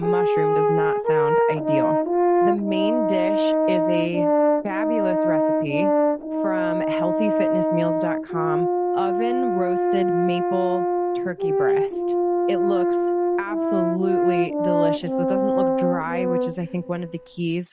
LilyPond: \new Staff \with { instrumentName = "horn" } { \time 4/4 \tempo 4 = 116 gis'2 ais'4 dis'4 | f'4 dis'2. | d'4 dis'2 d'4 | dis'1 |
f'1~ | f'2 g'4 f'4~ | f'2 e'4 f'4 | d'4 c'2 b4 | }